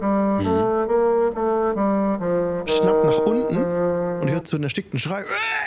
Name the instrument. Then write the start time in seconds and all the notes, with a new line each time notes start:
bassoon
0.00 G3
0.43 A3
0.87 A#3
1.35 A3
1.74 G3
2.19 F3
2.66 D#3
3.53 F3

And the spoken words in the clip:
Mhm. schnappt nach unten und hört so einen erstickten Schrei.